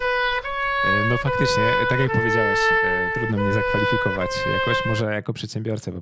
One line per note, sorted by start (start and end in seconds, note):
0.00 0.41 B4
0.43 1.25 C#5
1.25 2.07 B4
2.07 3.33 A4
3.36 4.19 B4
4.19 5.03 C5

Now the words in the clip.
E, no faktycznie, tak jak powiedziałeś, e, trudno mnie zakwalifikować jakoś, może jako przedsiębiorcę po